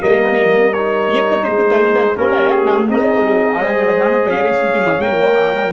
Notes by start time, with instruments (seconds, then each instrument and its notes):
0.00 tuba G3, trombone A#3, horn A#4, trumpet D#5
0.73 trombone D#4, trumpet C#5
1.44 tuba G#3, horn G#4, trumpet C5
2.15 tuba A#3, trombone C#4, horn G4, trumpet A#4
2.51 trumpet G#4
2.86 tuba C4, trombone D#4, horn G#4, trumpet D#5
3.58 tuba G#3, trombone G#4, horn C5
4.29 tuba C#4, horn C#5, trumpet F5
5.01 tuba A#3, trombone A#4, trumpet G5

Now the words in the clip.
இறைவனின் இயக்கத்திற்கு தகுந்தாற் போல நம்மளே ஒரு அழகழகான பெயரை சூட்டி மகிழ்வோம். ஆனால்